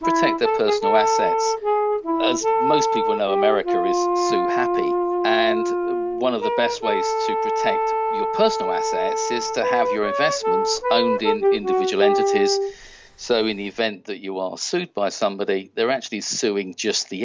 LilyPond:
\new Staff \with { instrumentName = "saxophone" } { \time 4/4 \tempo 4 = 150 e'4 a'8 gis'8 a'2 | gis'4 e'4 a'2 | g'4 f'2.~ | f'1 |
ais'4 a'2.~ | a'1 | b'4 cis''4 a'4 b'4 | a'8 g'8 fis'4 g'2 | }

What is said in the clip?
protect their personal assets. As most people know, America is sue happy. And one of the best ways to protect your personal assets is to have your investments owned in individual entities. So, in the event that you are sued by somebody, they're actually suing just the